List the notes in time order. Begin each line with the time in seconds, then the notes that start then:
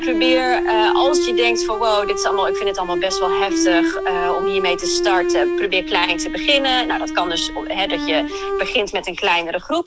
0.00 E4
0.43 F4
1.71 G4
2.82 F4
3.08 G4
3.49 E4
3.92 G4
4.81 F4
5.69 D#4
7.86 D4
8.29 G4